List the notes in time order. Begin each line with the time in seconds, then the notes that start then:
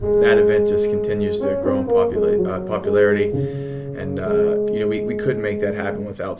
0.01 G#3
1.40 C#4
1.65 C4
1.87 A#3
2.13 G#3
2.37 F#3
2.84 G#3
3.33 C#3
4.24 G#3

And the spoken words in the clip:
that event just continues to grow in popula- uh, popularity. And uh, you know, we, we couldn't make that happen without